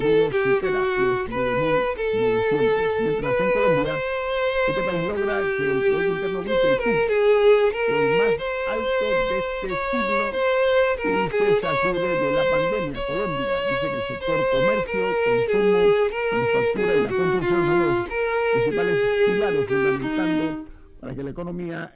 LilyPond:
\new Staff \with { instrumentName = "violin" } { \time 4/4 \tempo 4 = 93 a'8 g'8 fis'4 b'4 a'4~ | a'4 b'4 c''2 | g'2 c''8 ais'8 gis'4 | ais'4 c''2 cis''4 |
c''4 ais'8 gis'8 cis''8 c''4. | cis''2 c''4 ais'4 | gis'4 ais'4 gis'8 fis'8 f'4 | ais'4 gis'4. g'8 dis'4 | }